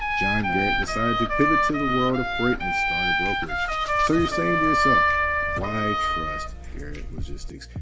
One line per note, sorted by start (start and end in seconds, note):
0.00 0.43 G#5
0.43 0.86 G5
0.86 1.29 D#5
1.29 1.72 D5
1.72 2.12 D#5
2.12 2.56 F5
2.59 3.46 G5
3.48 3.67 F5
3.67 3.87 D#5
3.87 4.08 D5
4.11 4.31 D#5
4.31 5.60 D5
5.62 6.48 D#5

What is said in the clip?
John Garrett decided to pivot to the world of freight and start a brokerage. So you're saying to yourself, why trust Garrett Logistics?